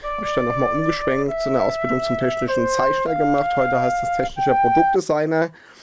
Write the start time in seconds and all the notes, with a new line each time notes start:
0.02 D5
1.27 E5
2.47 C5
3.06 F5
4.36 G5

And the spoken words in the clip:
habe ich dann nochmal umgeschwenkt, eine Ausbildung zum technischen Zeichner gemacht. Heute heißt das technischer Produktdesigner